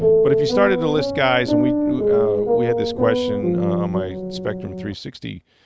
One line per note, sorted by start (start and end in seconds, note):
0.00 0.49 A3
0.49 0.96 B3
0.96 1.45 C#4
1.47 1.97 D4
1.99 2.46 G#3
2.46 2.96 A#3
2.98 3.42 B3
3.42 3.92 F3
3.92 4.91 F#3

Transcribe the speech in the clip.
But if you started to list guys, and we uh, we had this question uh, on my Spectrum 360